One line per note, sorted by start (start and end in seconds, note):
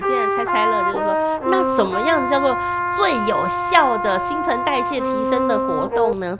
0.01 0.47 G4
0.47 0.94 F4
0.96 1.41 D#4
1.41 1.88 C4
1.92 4.97 F4
4.97 5.90 C4
5.90 6.13 A#3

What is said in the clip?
今天的猜猜乐就是说，那什么样子叫做最有效的新陈代谢提升的活动呢？